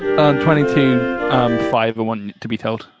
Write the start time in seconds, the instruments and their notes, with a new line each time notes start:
0.00 tuba G3, viola D4, trumpet G4, clarinet A#4
0.56 tuba A3, viola C4, trumpet F4, clarinet C5
1.18 tuba A#3, viola D4, clarinet D5
1.45 viola E4, trumpet G4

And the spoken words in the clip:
Um, 22 um, 5, I want to be told.